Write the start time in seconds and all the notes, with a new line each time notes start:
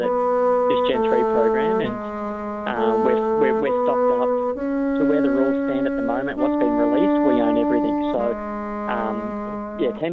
0.00 B3
0.92 A3
1.83 G#3
2.74 A3
3.64 B3
4.55 C#4
6.35 D4
8.17 G#3